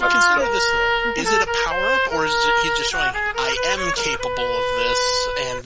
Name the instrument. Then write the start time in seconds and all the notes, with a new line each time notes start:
oboe
0.00 F4
0.41 A#4
1.24 A4
1.46 A#4
1.70 C5
2.09 A#4
2.91 F#4
3.13 G#4
3.34 A#4
3.55 B4
3.76 C#5
3.96 A#4
4.19 B4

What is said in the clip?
But, consider uh, this though: is it a power up, or is it, he just showing I am capable of this, and